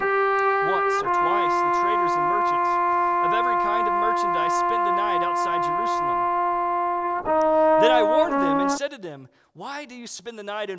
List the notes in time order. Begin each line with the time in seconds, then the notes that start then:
0.00 G4
1.03 F4
7.26 D#4
8.28 C#4